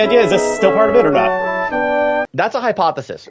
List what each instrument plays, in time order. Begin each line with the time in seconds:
0.00 tuba C#4, trombone E4, horn G#4, trumpet E5
0.30 tuba B3, trombone D#4
0.58 tuba A3, trombone C#4, horn C#5
0.88 tuba G#3
1.11 tuba F#3, trombone F#4, trumpet A5
1.44 trombone E4
1.69 tuba B3, trombone D4, horn D5, trumpet G5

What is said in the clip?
idea. Is this still part of it or not? That's a hypothesis.